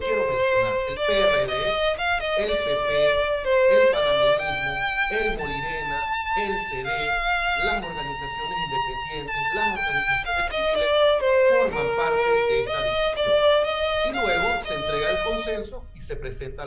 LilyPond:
\new Staff \with { instrumentName = "violin" } { \time 4/4 \tempo 4 = 123 c''2 d''4 dis''4 | f''8 dis''8 d''2 c''4 | d''4 g''2 a''4~ | a''2 f''2 |
ais''2. a''4 | g''4 f''8 dis''8 d''4 c''4 | ais'2 dis''4 d''4 | dis''4 f''4 dis''2 | }